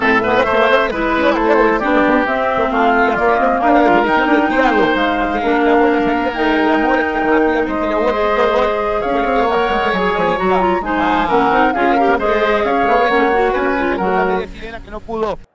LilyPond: <<
  \new Staff \with { instrumentName = "flute" } { \time 4/4 \tempo 4 = 133 e''2 b'4 c''4 | d''4 e''4 f''4 d''8 dis''8 | f''4 g''2 f''4~ | f''2 g''2~ |
g''4 dis''2. | f''4 fis''4 gis''4 ais''4 | gis''4 fis''4 f''4 dis''4 | f''4 fis''4 gis''4 fis''4 | }
  \new Staff \with { instrumentName = "oboe" } { \time 4/4 a'8 b'8 c''4 b'4 a'4 | g'2 f'2 | ais'2 c''2 | ais'1~ |
ais'4 c''2. | cis''1 | c''4 ais'4 gis'8 ais'8 c''4 | cis''2 b'4 ais'4 | }
  \new Staff \with { instrumentName = "clarinet" } { \time 4/4 c'8 b8 a4 e'2 | d'4 c'2 ais4~ | ais8 f'8 dis'2. | d'2 dis'2~ |
dis'2 gis'2~ | gis'4 ais'4 gis'4 fis'8 f'8 | dis'4 cis'8 dis'8 f'8 g'8 gis'4~ | gis'4 cis'8 fis'4 f'8 fis'4 | }
  \new Staff \with { instrumentName = "bassoon" } { \time 4/4 a,4 a4 gis4 a4 | b4 c'4 a4 ais8 c'8 | d'4 dis'8 d'8 c'8 ais8 gis4 | ais2 dis'2 |
dis4 gis2. | cis'8 c'8 ais8 gis8 fis8 f8 fis4 | gis4 ais8 c'8 cis'4 gis4 | cis'8 b8 ais4 cis'4 fis4 | }
>>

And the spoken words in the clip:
Recuperó ese balón y asistió a Tiago Vecino. Fue un tomá y hacelo. Mala definición de Tiago ante la buena salida de, Amores que rápidamente le hubo el grito de gol. Después le quedó bastante desprolija a el ex hombre de Progreso Luciano que intentó una media chilena que no pudo